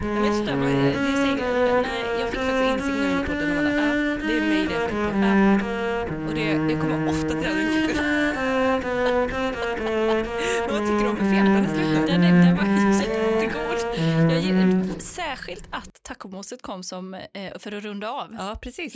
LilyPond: \new Staff \with { instrumentName = "cello" } { \time 4/4 \tempo 4 = 129 gis4 cis4 cis'4 b4 | ais4 c'4 cis'4 d'4~ | d'4 dis'4 ais8 gis8 g4 | ais4 dis2. |
dis'4 d'4 c'4 b4 | c'8 ais8 a4 ais4 gis4 | g4 dis4 f4 g4 | a4 ais4 e4 fis4 | }